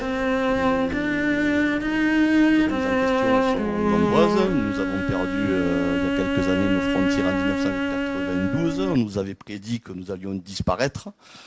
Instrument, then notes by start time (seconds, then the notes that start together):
cello
0.00 C4
0.92 D4
1.81 D#4
2.69 C4
3.57 G#3
4.47 C#4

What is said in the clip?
Et les remises en question, elles sont nombreuses. Nous avons perdu euh, il y a quelques années nos frontières en 1992. On nous avait prédit que nous allions disparaître,